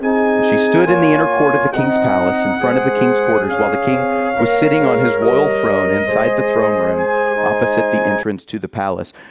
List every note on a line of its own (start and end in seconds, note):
0.00 0.84 C4
0.00 0.86 D#4
0.00 0.85 G#4
0.00 1.72 G#5
0.84 1.71 A#3
0.84 1.73 F4
0.84 1.72 C#5
1.72 2.62 C4
1.72 2.59 D#4
1.72 2.61 D#5
1.72 3.46 F#5
2.59 3.48 G#3
2.59 4.33 G#4
2.59 3.48 C5
3.48 3.91 C#4
3.48 6.05 C#5
3.48 5.21 F5
3.91 4.34 C4
4.36 4.79 A#3
4.36 6.08 A#4
4.79 5.19 G#3
5.19 6.06 G3
5.19 6.95 D#5
6.05 8.23 G#3
6.05 7.35 G#4
6.05 8.23 C5
6.97 8.23 G#5
7.35 8.22 D#4